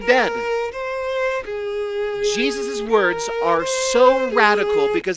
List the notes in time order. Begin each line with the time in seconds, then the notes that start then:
0.00 A#4
0.72 C5
1.44 G#4
2.89 A#4
3.59 C5
4.30 G#4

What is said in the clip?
dead. Jesus' words are so radical because